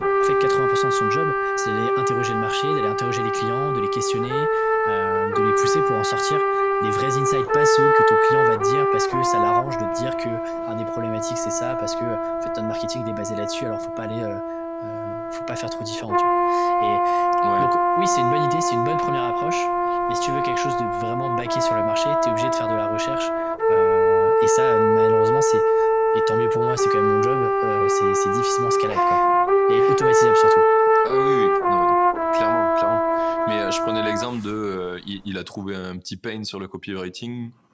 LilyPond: \new Staff \with { instrumentName = "trombone" } { \time 4/4 \tempo 4 = 56 g'1 | a'4 g'2 a'4 | g'8 f'8 e'2.~ | e'2. f'4~ |
f'1 | e'2 a'2~ | a'4 g'2 f'8 g'8 | a'4 g'8 f'8 e'2 | }